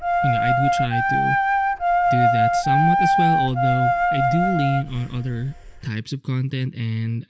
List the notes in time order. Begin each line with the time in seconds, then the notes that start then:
0.00 F5
0.89 G5
1.78 F5
2.62 G5
3.54 F5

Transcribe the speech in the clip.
You know, I do try to do that somewhat as well, although I do lean on other types of content and